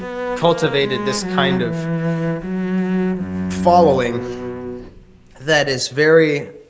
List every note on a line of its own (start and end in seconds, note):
0.00 0.40 B3
0.41 0.81 A#3
0.82 1.22 G#3
1.22 1.61 F#3
1.61 2.41 E3
2.42 3.19 F#3
3.19 3.99 F#2
4.01 4.81 B2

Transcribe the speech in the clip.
cultivated this kind of following that is very